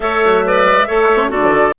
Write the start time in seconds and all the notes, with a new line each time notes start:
0.00 A3 A4 C#5 E5
0.45 B4 D5
0.64 G#3
0.87 A3 A4 C#5
1.28 D3 F#4 A4 D5